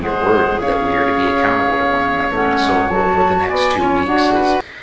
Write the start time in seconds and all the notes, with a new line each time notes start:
0.00 G#3 G#4 C5 F#5
0.60 C#4 C#5 F5
2.30 A3 C#4 F#5
2.59 G#3
2.88 F#3 F#4 A5
3.47 B3 D5 G#5
3.76 C#4 F4 C#5
4.05 D4 F#4 F#5
4.34 B4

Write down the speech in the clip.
your word that we are to be accountable to one another. And so over the next two weeks, as